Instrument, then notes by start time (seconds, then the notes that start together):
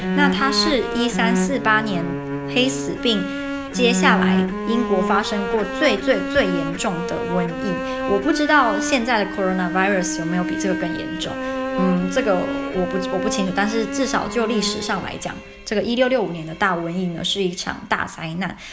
cello
0.00 F#3
0.36 G#3
0.73 A#3
1.12 F#3
1.49 C#3
2.96 C#4
3.73 F#3
4.49 G#3
5.22 A#3
5.61 C4
5.99 C#4
6.75 A#3
7.49 C4
8.23 D4
8.99 D#4
11.26 C4
11.98 C#4
12.74 C4
13.48 C#4
14.22 G#3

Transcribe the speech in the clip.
那它是一三四八年黑死病接下来英国发生过最最最严重的瘟疫。我不知道现在的 coronavirus 有没有比这个更严重。嗯，这个我不我不清楚，但是至少就历史上来讲，这个一六六五年的大瘟疫呢是一场大灾难，